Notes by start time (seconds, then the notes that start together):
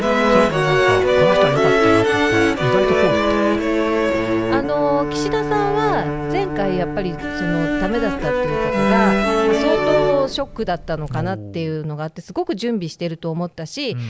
0.00 G#3 B3 B4 E5
0.49 A#3 F#4 C#5 F#5
1.02 B3 B4 D5
1.26 G4
1.52 C#4 F#4 A4 E5
1.79 E4
2.04 D4 F#5
2.30 C#4 E4
2.56 B3 F#4 B4 D5
2.84 A3
3.09 G#3 E4
3.58 A3 A4 C#5
4.13 A2
4.61 D3 D4 F#5
7.21 D4
7.93 C#4
8.21 B3 B4
8.49 A3
8.71 G3 E5
9.23 A3 C#4 A4
9.51 D5
9.75 D3 F#4